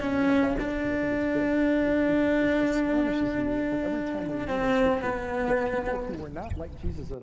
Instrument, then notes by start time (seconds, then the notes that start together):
cello
0.00 C#4
0.59 D4
4.47 C4
5.02 B3